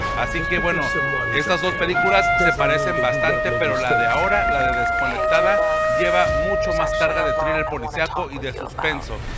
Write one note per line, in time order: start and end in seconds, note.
0.00 1.91 C#5
1.93 2.57 F5
2.58 3.87 D#5
3.88 5.16 F5
5.16 7.74 D#5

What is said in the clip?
así que bueno, estas dos películas se parecen bastante, pero la de ahora, la de Desconectada, lleva mucho más carga de thriller policiaco y de suspenso.